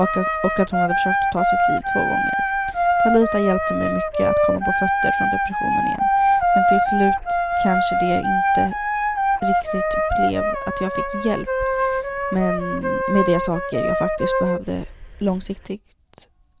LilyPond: \new Staff \with { instrumentName = "flute" } { \time 4/4 \tempo 4 = 131 dis''4. f''8 g''4 f''4 | g''2 f''4 dis''4~ | dis''4 d''4 g''2 | gis''4 g''4 f''4 g''8. f''16~ |
f''2 g''4 gis''4 | g''8 f''8 dis''4 f''8 dis''8 cis''4~ | cis''4 c''4~ c''16 cis''8. dis''8 cis''8 | c''4. cis''8 dis''4 c''4 | }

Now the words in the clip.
och, att hon hade försökt att ta sitt liv två gånger. Talita hjälpte mig mycket att komma på fötter från depressionen igen. Men till slut kanske det inte riktigt blev att jag fick hjälp. Men med de saker jag faktiskt behövde långsiktigt